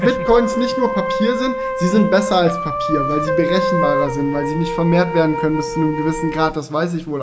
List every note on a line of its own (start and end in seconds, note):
0.00 2.45 C5
2.45 3.27 D5
3.27 4.05 C5
4.05 6.52 A#4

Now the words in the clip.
Dass Bitcoins nicht nur Papier sind, sie sind besser als Papier, weil sie berechenbarer sind, weil sie nicht vermehrt werden können bis zu einem gewissen Grad, das weiß ich wohl